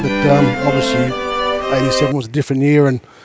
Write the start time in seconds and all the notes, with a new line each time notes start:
0.00 G3 B4 G5
0.06 D4
0.30 F5
0.54 A3 C4 C5
1.08 B3 G4 D5
1.60 C4 C5 D#5